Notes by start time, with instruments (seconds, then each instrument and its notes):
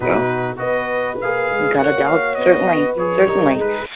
0.00 tuba B2, trombone D#4, horn F#4, trumpet B4
0.56 tuba B3, trombone F#4, horn B4, trumpet D#5
1.20 tuba A#3, trombone G#4, trumpet F5
1.49 tuba G#3
1.77 tuba A#3, trombone F#4, horn C#5, trumpet F#5
2.07 trumpet F5
2.35 tuba B3, trumpet D#5
2.66 horn B4
2.95 tuba F3, trombone G#4, trumpet C#5
3.25 tuba G3, trombone D#4, horn A#4
3.53 tuba G#3, horn G#4
3.59 trumpet B4